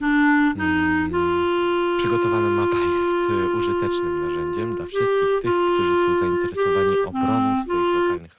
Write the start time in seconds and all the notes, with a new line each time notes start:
0.00 D4
0.56 D#4
1.09 F4
4.92 G4
5.42 F4
6.54 G4
7.11 C4
7.66 F4